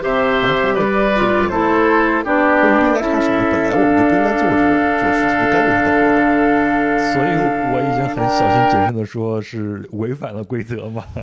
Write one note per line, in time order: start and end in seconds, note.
0.00 0.76 C3
0.00 1.11 G4
0.00 0.74 C5
0.00 0.75 E5
0.74 1.50 G3
0.74 1.48 B4
0.74 1.49 D5
1.15 1.51 F4
1.49 2.24 A3
1.49 2.24 E4
1.49 2.24 A4
1.49 2.23 C5
2.24 2.99 B3
2.24 2.98 D4
2.24 2.98 G4
2.24 2.98 D5
2.98 3.72 C#4
2.98 3.73 E4
2.98 8.16 A4
2.98 3.71 E5
3.71 5.19 D4
3.71 8.89 D4
3.71 8.15 F5
5.19 8.14 D3
8.14 8.88 D4
8.14 8.89 A#4
8.14 8.89 G5